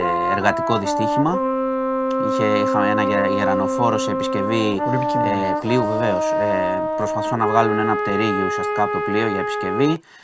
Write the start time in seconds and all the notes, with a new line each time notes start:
0.00 F4
0.40 E4
0.83 D4
1.30 C4
4.76 D4
5.64 D#4
7.40 G#4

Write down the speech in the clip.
εργατικό δυστύχημα. Είχε, είχαμε ένα γε- γερανοφόρο σε επισκευή Πολύ επικίνδυνο. ε, πλοίου βεβαίως. Ε, προσπαθούσαν να βγάλουν ένα πτερίγιο ουσιαστικά από το πλοίο για επισκευή.